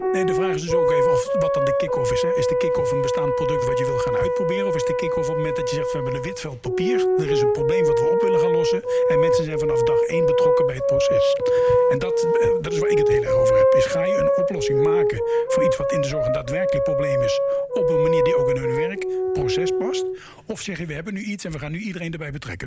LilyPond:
\new Staff \with { instrumentName = "horn" } { \time 4/4 \tempo 4 = 95 fis'4 b'4 cis''4 b'4~ | b'1~ | b'2~ b'8 fis'4 gis'8 | ais'2 b'4 ais'4 |
b'4 cis''4 b'4 ais'4 | gis'4 c''4 cis''4 gis'4 | ais'8 c''8 cis''8 dis''8 cis''2 | b'4. ais'8 fis'2 | }